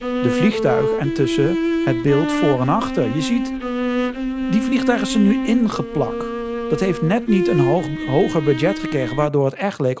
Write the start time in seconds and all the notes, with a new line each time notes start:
0.01 B3
0.50 A3
1.03 E4
2.07 D4
2.56 C4
3.60 B3
4.13 C4
5.72 A#3
7.27 F4
7.76 D#4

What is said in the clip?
de vliegtuig en tussen het beeld voor en achter. Je ziet, die vliegtuigen zijn nu ingeplakt. Dat heeft net niet een hoog, hoger budget gekregen, waardoor het echt leek.